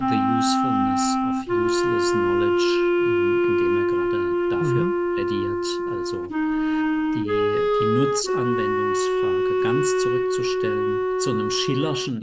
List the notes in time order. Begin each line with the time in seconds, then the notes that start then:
0.00 C4
1.46 F4
6.29 D#4
7.25 G#4
8.23 F#4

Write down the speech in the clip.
„The Usefulness of Useless Knowledge“, in indem er grade dafür Mhm. plädiert, also die die Nutzanwendungsfrage ganz zurückzustellen, mit so 'nem Schillerschen